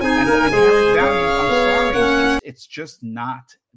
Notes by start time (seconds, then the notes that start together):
0.00 C4 D#4 G#4 G#5
0.25 A#3 A#4
0.49 G#3 G#4 C5
0.97 C#4 C#5 F5
1.49 B3
1.92 A#3 C#4 F#5